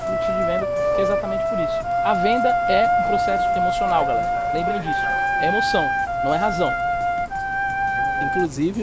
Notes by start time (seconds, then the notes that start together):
0.00 E5
0.60 D5
1.21 E5
1.82 F5
4.84 G5
6.06 F5
7.29 G5